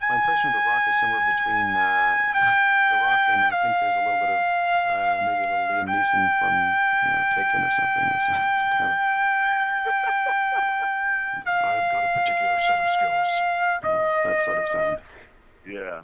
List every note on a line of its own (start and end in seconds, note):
0.00 2.34 G#5
2.34 3.51 G5
3.51 5.86 F5
5.87 11.45 G5
11.45 13.80 F5
13.82 15.00 D#5